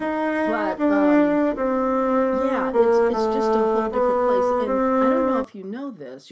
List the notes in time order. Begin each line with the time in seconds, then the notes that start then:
0.00 D#4
0.78 D4
1.55 C4
2.72 A#3
3.12 A3
3.91 B3
4.65 C4